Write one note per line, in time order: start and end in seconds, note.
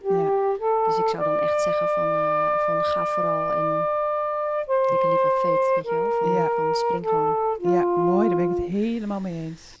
0.00 0.57 G4
0.57 1.16 A4
1.17 4.66 D5
4.67 5.83 C5
5.83 7.00 A#4
7.00 7.57 A4
7.57 8.74 F4